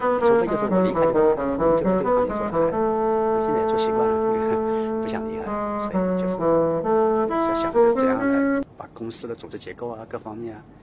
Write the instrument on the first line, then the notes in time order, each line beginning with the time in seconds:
bassoon
0.00 B3
0.20 A#3
0.47 G#3
0.69 F#3
0.93 E3
1.12 D#3
1.35 C#3
1.57 E3
1.83 F#3
2.03 B3
2.28 G#3
2.51 E3
2.70 A3
5.45 G#3
5.92 F#3
6.37 E3
6.82 A3
7.28 E4
7.73 A#3
7.94 C4
8.16 C#4